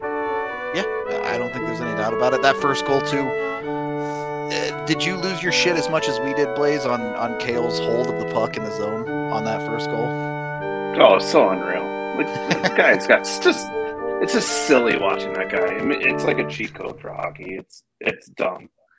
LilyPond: <<
  \new Staff \with { instrumentName = "trumpet" } { \time 4/4 \tempo 4 = 116 d''2 e''4. d''8 | cis''4 d''4 e''4 fis''4~ | fis''2. g''8 a''8~ | a''8 fis''2 e''4.~ |
e''4. fis''2~ fis''8~ | fis''8 g''2.~ g''8~ | g''2. d''4 | f''4 e''2 d''4 | }
  \new Staff \with { instrumentName = "horn" } { \time 4/4 a'4 b'2 a'8 gis'8 | a'1~ | a'2~ a'8 b'4 cis''8~ | cis''4. b'8 a'8 gis'4.~ |
gis'8 a'2.~ a'8~ | a'8 ais'2.~ ais'8~ | ais'2~ ais'8 a'8 g'4 | a'4 ais'4 a'8 g'8 fis'4 | }
  \new Staff \with { instrumentName = "trombone" } { \time 4/4 fis'2 b4 e'4~ | e'4 d'4. cis'8 d'4~ | d'4 e'8 fis'8 e'8 d'4 e'8~ | e'4. dis'4 b4.~ |
b8 e'4 d'2~ d'8~ | d'1~ | d'1~ | d'2 cis'4 a4 | }
  \new Staff \with { instrumentName = "tuba" } { \time 4/4 d'8 cis'8 b8 a8 gis8 fis8 e4 | a8 g8 fis8 d8 a4 d4~ | d4. d'8 cis'8 b4 a8~ | a4. b4 e4.~ |
e8 cis4 d2~ d8~ | d8 g2.~ g8~ | g2~ g8 a8 ais4 | a4 g4 a4 d4 | }
>>